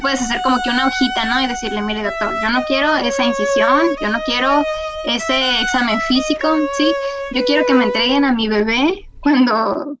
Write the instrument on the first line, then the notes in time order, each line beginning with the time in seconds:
violin
0.00 F#5
2.03 E5
2.53 D#5
3.01 C#5
3.96 D#5
5.19 E5
5.40 F#5
5.88 E5
6.14 D#5
6.40 C#5
7.33 B4